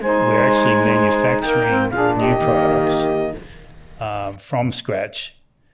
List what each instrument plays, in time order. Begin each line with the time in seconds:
0.00 cello G#3, saxophone D#4 C5, clarinet G#5
1.41 cello A#3, saxophone A#4, clarinet G5
1.67 saxophone C4
1.90 cello A#2, saxophone D4 G#4, clarinet F5
2.16 saxophone G4, clarinet D#5
2.38 cello D#3, saxophone A#3